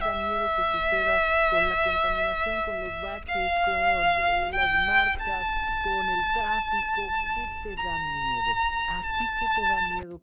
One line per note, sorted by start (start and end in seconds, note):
0.00 3.23 E5
3.28 4.51 F5
4.51 5.16 G5
5.19 7.76 A5
7.76 9.03 A#5
9.03 10.00 A5